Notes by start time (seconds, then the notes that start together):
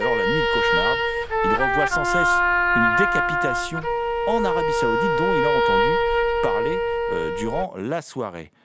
0.00 A#4
1.30 A4
1.58 G4
1.90 F4
3.83 A#4